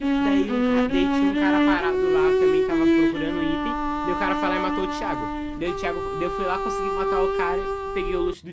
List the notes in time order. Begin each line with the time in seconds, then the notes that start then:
0.00 C#4
0.48 B3
0.89 C#4
1.33 D4
1.79 F#4
2.70 E4
3.13 D4
5.66 G4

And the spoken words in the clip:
Daí, um, daí tinha um cara parado lá, também tava procurando item. Daí o cara foi lá e matou o Thiago. Daí, o Thiago, daí eu fui lá, consegui matar o cara, peguei o loot do